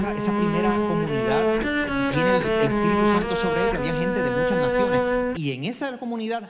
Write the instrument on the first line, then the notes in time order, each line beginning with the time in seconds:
cello
0.00 G#3
1.07 A3
1.62 D4
1.87 C#4
2.14 B3
2.43 A3
2.70 G#3
3.21 A#3
3.75 B3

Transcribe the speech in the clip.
esa primera comunidad viene el, Espíritu Santo sobre ellos, había gente de muchas naciones y en esa comunidad